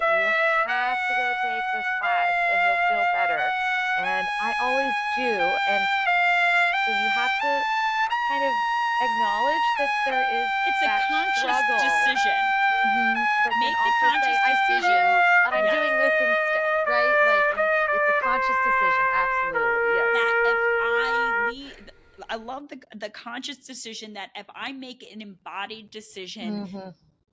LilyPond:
\new Staff \with { instrumentName = "trumpet" } { \time 4/4 \tempo 4 = 89 e''4 fis''2 f''4~ | f''4 fis''4 gis''2 | g''4 f''4 g''4 a''4 | ais''2~ ais''8 gis''8 g''4~ |
g''4 gis''4 g''4. gis''8 | ais''4 g''4 f''4 dis''4~ | dis''4 d''4 dis''8 d''8 c''4~ | c''4 ais'2. | }